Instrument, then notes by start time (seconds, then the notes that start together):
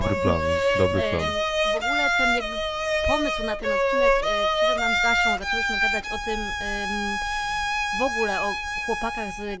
violin
0.01 C#5
1.18 D#5
1.81 F5
2.40 D#5
3.63 C#5
4.22 D#5
4.77 F5
5.42 G5
6.03 G#5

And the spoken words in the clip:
Dobry plan, dobry plan. W ogóle ten jakby pomysł na ten odcinek y, przyszedł nam z Asią. Zaczęłyśmy gadać o tym ym, w ogóle o chłopakach z